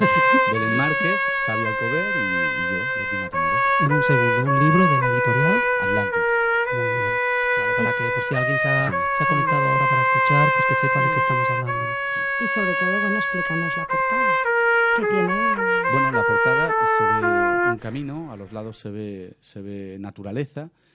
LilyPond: \new Staff \with { instrumentName = "trumpet" } { \time 4/4 \tempo 4 = 108 c''4 cis''2 c''4~ | c''2 cis''4 b'4 | cis''4 b'2 ais'4 | b'2. dis''4 |
cis''4 c''2.~ | c''4 cis''2.~ | cis''4 c''4 ais'4 gis'8 cis''8 | ais'8 c''8 ais'4 a'4 f'4 | }